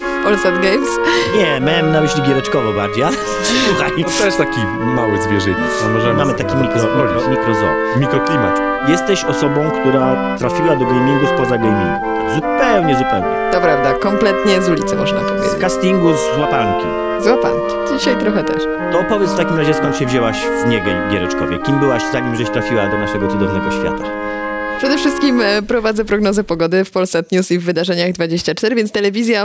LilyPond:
<<
  \new Staff \with { instrumentName = "flute" } { \time 4/4 \tempo 4 = 75 cis''2 fis''4 dis''4~ | dis''4 cis''2 d''4 | e''8 d''8 c''4 d''4 e''4~ | e''4 a''4 g''4. f''8 |
g''8 f''4 dis''4 d''4 dis''8~ | dis''8 f''8 dis''8 d''4 dis''4.~ | dis''2.~ dis''8 cis''8 | c''4 ais'4 c''4 cis''4 | }
  \new Staff \with { instrumentName = "oboe" } { \time 4/4 gis'4 ais'8 c''8 cis''2 | c''4 gis'4 a'2 | b'4 a'4 g'2 | c''8 b'8 a'8 c''4 b'8 c''8 d''8 |
e''8 d''4 c''4 b'4 c''8~ | c''4. ais'2 gis'8 | ais'8 g'8 gis'2 g'4 | gis'4 ais'4 gis'2 | }
  \new Staff \with { instrumentName = "clarinet" } { \time 4/4 f'2 ais'4 gis'4~ | gis'8 fis'8 e'2 fis'4 | e'2 d'4 c'8 d'8 | c'4 f'8 g'4 f'8 e'8 d'8 |
c'8 g'2.~ g'8~ | g'8 f'2 dis'4.~ | dis'8 cis'8 c'8 cis'8 dis'8 f'8 dis'4~ | dis'2. f'4 | }
  \new Staff \with { instrumentName = "bassoon" } { \time 4/4 cis'8 c'8 ais4 fis4 gis4 | gis,4 cis4 a4 gis8 fis8 | gis4 a4 b4 c'8 b8 | a8 g8 f8 e8 f8 g8 a8 b8 |
c'8 a8 b8 c'4 g4 c'8 | ais8 a4 ais8 gis8 g8 dis8 f8 | g8 dis8 gis8 ais8 c'8 cis'8 dis'4 | gis4 g4 gis4 cis4 | }
>>